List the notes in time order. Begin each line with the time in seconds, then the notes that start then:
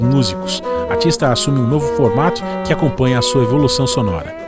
0.00 F#3
0.62 B3
0.86 A#3
1.18 G#3
1.77 A#3
2.39 F#3
3.01 B3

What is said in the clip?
músicos. A artista assume um novo formato que acompanha a sua evolução sonora.